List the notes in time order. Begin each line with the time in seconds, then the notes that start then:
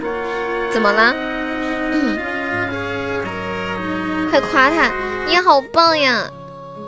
0.00 A#3 F4 C#5 F#5
1.09 C4 D#4 D#5
2.16 C#4 F4 F5
2.70 G#4 C#5
3.23 F#3 A#4 D#5
3.76 D#4
4.31 G#3 G#4 C5
4.85 F#4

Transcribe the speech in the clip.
怎么了？快夸他，你好棒呀！